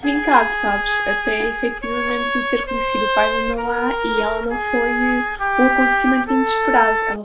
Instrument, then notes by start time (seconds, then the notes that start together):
oboe
0.03 G#4
1.81 C#5
2.66 C5
3.57 A#4
4.50 G#4
5.38 G4
6.26 A4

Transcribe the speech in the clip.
vincado, sabes? Até efetivamente ter conhecido o pai da Noah e ela não foi eh, um acontecimento inesperado, ela